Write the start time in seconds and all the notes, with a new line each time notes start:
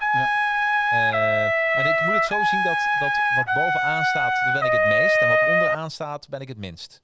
0.00 G#5
1.12 E5
2.30 G#5
3.46 F#5
4.60 D#5